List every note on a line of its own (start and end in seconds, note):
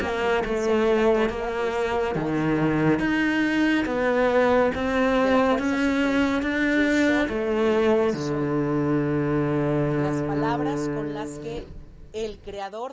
0.00 0.43 A#3
0.44 1.29 A3
1.29 2.15 A#3
2.15 2.99 D#3
2.99 3.85 D#4
3.85 4.71 B3
4.74 5.58 C4
5.58 6.42 C#4
6.42 7.27 D4
7.29 8.13 A3
8.13 11.56 D3